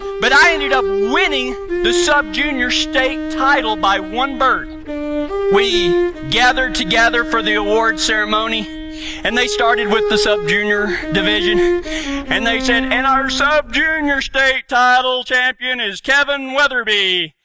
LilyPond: \new Staff \with { instrumentName = "viola" } { \time 4/4 \tempo 4 = 142 g'1 | f'4 dis'2.~ | dis'2.~ dis'8 d'8~ | d'8 g'4 f'4 dis'4.~ |
dis'1~ | dis'2 gis'2~ | gis'4. g'16 f'16 dis'4 f'4 | dis'8 cis'8 c'2. | }